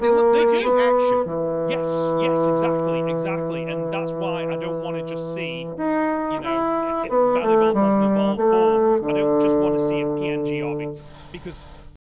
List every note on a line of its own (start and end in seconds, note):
0.00 0.62 A#3
0.62 1.25 B3
1.25 5.76 E3
5.77 6.41 D#4
6.43 7.08 E4
7.09 7.41 B3
7.41 7.73 A3
7.73 8.36 G3
8.36 9.01 A3
9.01 10.94 D3